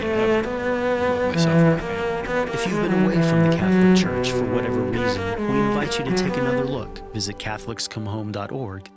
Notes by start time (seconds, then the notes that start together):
0.00 A3
0.44 B3
1.33 E3
1.80 A#3
2.26 B3
2.47 A#3
2.70 G#3
2.88 F#3
3.14 E3
3.60 F#3
4.03 B2
4.96 B3
5.16 A#3
5.37 G#3
5.84 A#3
6.09 F#3
6.28 B3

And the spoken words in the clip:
in heaven with myself and my family. If you've been away from the Catholic Church for whatever reason, we invite you to take another look. Visit CatholicsComeHome.org